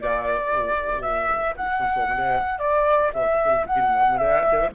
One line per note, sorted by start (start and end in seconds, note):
0.01 1.01 D5
1.01 1.53 E5
1.56 2.58 F#5
2.58 3.11 D5
3.13 3.65 E5
3.66 4.17 F#5
4.17 4.69 E5